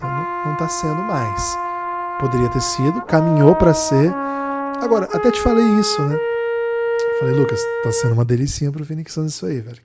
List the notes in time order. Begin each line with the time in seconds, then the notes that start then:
0.01 F4
3.07 D#4
4.05 C#4
5.10 G#4
6.10 A#4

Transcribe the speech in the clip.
Né? Não, não tá sendo mais. Poderia ter sido, caminhou para ser, Agora, até te falei isso, né? falei, Lucas, tá sendo uma delicinha pro Phoenix Suns isso aí, velho.